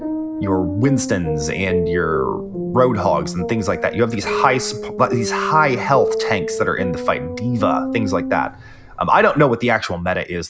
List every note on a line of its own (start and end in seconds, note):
0.00 0.41 D#4
0.41 0.83 D4
0.83 1.23 C4
1.23 1.66 A#3
1.67 2.09 A3
2.09 2.52 G3
2.53 3.38 F3
3.38 4.22 A#3
4.23 5.05 G#3
5.05 5.90 G3
5.91 6.76 A3
6.77 7.59 B3
7.59 8.43 C4